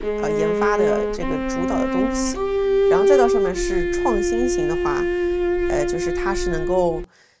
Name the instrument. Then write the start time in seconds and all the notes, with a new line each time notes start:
viola
0.02 G#3
1.20 C4
2.34 G4
3.53 F4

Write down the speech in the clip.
呃，研发的这个主导的东西，然后再到上面是创新型的话，呃，就是他是能够